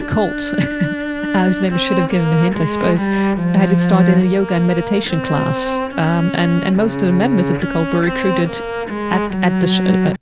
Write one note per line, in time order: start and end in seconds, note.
0.00 1.69 D4
1.70 2.09 C4
2.09 2.52 A#3
2.54 2.96 G#3
2.97 3.36 G3
3.36 4.21 F3
4.21 5.06 A#3
5.08 5.90 C4
5.90 6.75 C#4
6.76 7.60 C#3
7.61 8.03 C#4
8.05 8.45 C4
8.45 8.87 A#3
8.90 9.30 G#3
9.30 10.14 F#3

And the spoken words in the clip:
cult, uh, whose name I should have given a hint, I suppose, had it started in a yoga and meditation class, um, and and most of the members of the cult were recruited at at the uh,